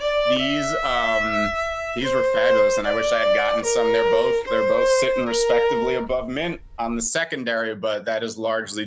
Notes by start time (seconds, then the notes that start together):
0.00 D5
0.38 E5
2.02 C5
2.83 D5
3.62 A#4
4.46 C5
5.26 A#4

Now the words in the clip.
these um, these were fabulous, and I wish I had gotten some. They're both they're both sitting respectively above mint on the secondary, but that is largely